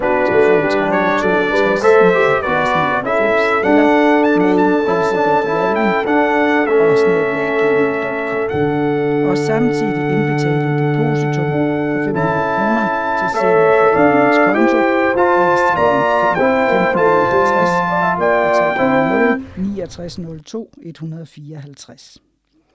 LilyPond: <<
  \new Staff \with { instrumentName = "trumpet" } { \time 4/4 \tempo 4 = 99 b'4. cis''8 d''4 e''4 | d''4 e''4 fis''4 a''16 fis''16 a''8~ | a''4. g''8 fis''4 e''4~ | e''2 fis''2~ |
fis''1 | a''2 e''4 f''4 | g''4 a''4 ais''4 g''4 | a''2 g''2 | }
  \new Staff \with { instrumentName = "horn" } { \time 4/4 fis'4 g'4 a'8 b'8 c''4 | b'4 a'2.~ | a'1~ | a'1~ |
a'1~ | a'2 cis''4 d''4 | c''2 d''4 c''4~ | c''4. d''16 e''16 d''4 c''8 ais'8 | }
  \new Staff \with { instrumentName = "trombone" } { \time 4/4 d'2. a'8 g'8 | fis'4 e'4 d'2 | e'8 d'8 e'4 d'4 cis'4~ | cis'2 d'2~ |
d'1 | e'2 a'2 | g'4 f'2 e'4 | f'2. e'4 | }
  \new Staff \with { instrumentName = "tuba" } { \time 4/4 b8 a8 g4 fis8 g8 a4 | b4 cis'4 d'2 | cis'2 d'4 a4~ | a2 d2~ |
d2. d'4 | cis'2 a4 d'4 | e'4 f'4 ais4 c'8 ais8 | a8 g8 f4 ais4 c'4 | }
>>